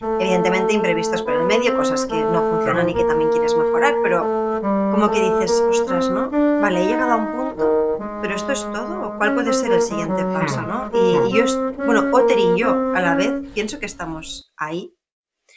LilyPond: \new Staff \with { instrumentName = "bassoon" } { \time 4/4 \tempo 4 = 143 a2. b4 | c'4 a4. f8 ais4~ | ais2 a4 g4 | a4 ais4 c'4 d'4 |
dis'2 dis4 gis4~ | gis2 cis'8 c'8 ais8 gis8 | fis4 gis4 ais4 c'4 | cis'4 ais4 c'4 cis'4 | }